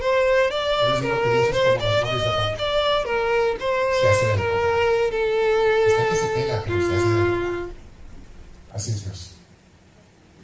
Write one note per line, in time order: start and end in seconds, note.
0.00 0.50 C5
0.50 1.02 D5
1.02 1.52 A#4
1.52 1.78 C5
1.79 2.04 D5
2.04 2.55 D#5
2.58 3.05 D5
3.05 3.56 A#4
3.59 4.36 C5
4.36 5.11 A#4
5.11 6.65 A4
6.68 7.70 F4